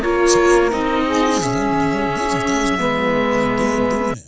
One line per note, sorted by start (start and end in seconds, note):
0.00 0.72 A#3
0.00 0.70 F4
0.00 1.03 A#4
0.00 0.71 C#5
0.70 1.41 C4
0.70 1.39 D#4
0.70 1.40 D#5
1.05 2.78 G#4
1.41 2.78 C#4
1.41 4.14 E5
2.78 4.14 G#3
2.78 4.14 B3
2.78 4.14 B4